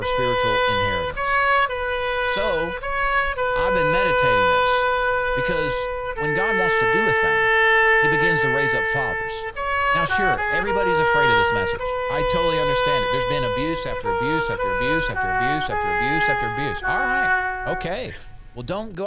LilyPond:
\new Staff \with { instrumentName = "oboe" } { \time 4/4 \tempo 4 = 107 b'2 cis''4 b'4~ | b'4 cis''4 b'2~ | b'2. a'4~ | a'1~ |
a'4 cis''4 fis'8 gis'8 ais'4~ | ais'4 b'2.~ | b'4 ais'4 b'4 fis'4 | gis'2 fis'2 | }